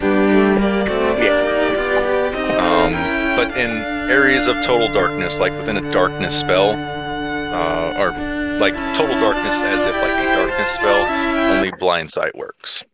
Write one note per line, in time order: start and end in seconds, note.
0.00 0.88 G3
0.00 0.30 B3
0.00 0.58 D4
0.00 0.59 G4
0.30 0.57 A3
0.57 0.86 A#3
0.57 0.86 G4
0.57 2.32 D5
0.86 1.16 A3
0.86 1.17 C4
0.86 1.16 F#4
1.16 1.75 A#3
1.16 1.45 D4
1.16 2.63 G4
1.45 1.74 D#4
1.74 2.31 B3
1.74 2.04 F4
2.04 2.33 G4
2.31 2.90 C4
2.31 2.91 D#4
2.31 2.61 D#5
2.63 2.92 A4
2.63 2.92 F5
2.91 3.50 C#4
2.91 3.49 E4
2.91 3.18 A#4
2.91 3.49 G5
3.18 9.30 A4
3.49 8.73 D4
3.49 4.66 D4
3.49 5.82 F5
4.66 8.15 D3
5.83 8.74 F#5
8.18 8.75 D4
8.73 9.31 C#4
8.73 9.31 E4
8.73 9.90 A5
9.30 9.89 D4
9.30 9.91 F4
9.30 10.17 D5
9.90 10.48 E4
9.90 10.49 G4
9.90 10.47 G5
10.18 10.76 C5
10.47 11.07 F4
10.47 11.34 A5
10.81 11.06 D5
11.06 11.64 C#4
11.06 11.64 E4
11.06 11.64 E5
11.35 11.64 G5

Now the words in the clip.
Yeah. Um, but in areas of total darkness, like within a darkness spell, uh, or like total darkness, as if like a darkness spell, only blind sight works.